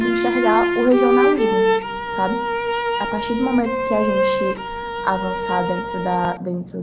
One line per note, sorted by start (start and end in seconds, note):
0.00 0.90 F4
0.91 1.36 G4
1.37 1.81 A4
1.81 3.62 A#4
3.64 4.55 C5
4.56 6.37 A#4